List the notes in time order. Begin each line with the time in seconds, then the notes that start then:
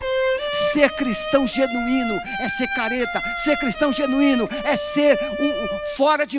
0.01 C5
0.38 D5
0.76 D#5
1.52 F5
2.25 G5
2.99 F5
3.74 D#5
4.50 D5